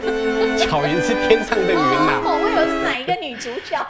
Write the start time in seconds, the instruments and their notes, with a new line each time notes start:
0.00 cello A3, viola C4, violin A4 F#5
0.74 cello B3, viola D4, violin B4 G5
1.47 cello C4, viola D#4, violin A4 F#5
1.87 violin G#4
2.20 cello C#4, viola E4, violin E5